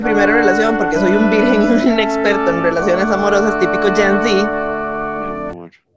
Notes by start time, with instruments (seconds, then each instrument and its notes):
0.00 bassoon D3, clarinet D4, oboe F#4, flute F#5
0.92 bassoon G3, oboe B4, flute E5
1.84 bassoon A3, clarinet C#4, oboe A4
2.29 flute D5
2.75 bassoon D3, clarinet A3, oboe F#4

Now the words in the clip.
primera relación porque soy un virgen y un inexperto en relaciones amorosas típico Gen Z. Mi amor.